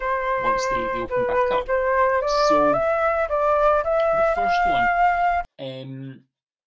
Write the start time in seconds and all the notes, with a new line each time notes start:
0.00 C5
1.09 B4
1.67 C5
2.21 D5
2.73 E5
3.29 D5
3.84 E5
4.34 F5